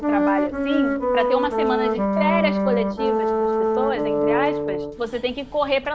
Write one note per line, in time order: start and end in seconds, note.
0.00 0.49 D4
0.51 0.99 C#4
0.99 1.48 B3
1.49 1.96 A3
1.96 2.94 G3
2.96 3.93 A3
3.93 4.91 D3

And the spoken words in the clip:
trabalho assim, para ter uma semana de férias coletivas para as pessoas, entre aspas, você tem que correr para